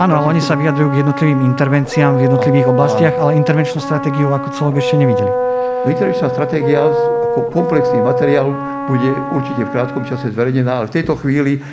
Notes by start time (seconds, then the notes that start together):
0.00 C#4
1.88 B3
3.77 C#4
4.72 B3
6.57 A#3
7.52 B3
8.45 C#4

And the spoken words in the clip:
Áno, ale oni sa vyjadrujú k jednotlivým intervenciám v jednotlivých oblastiach, ale intervenčnú stratégiu ako celok ešte nevideli. Intervenčná stratégia ako komplexný materiál bude určite v krátkom čase zverejnená, ale v tejto chvíli